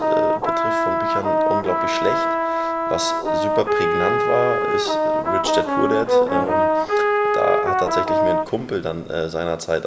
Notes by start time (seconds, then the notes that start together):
0.00 D#4
0.45 E4
1.23 D#4
1.64 E4
3.25 D#4
3.66 G#4
4.87 D#4
5.25 E4
5.46 D#4
5.65 C#4
6.06 B3
6.26 C#4
6.47 D#4
6.88 G#4
7.66 F#4
7.87 E4
8.06 D#4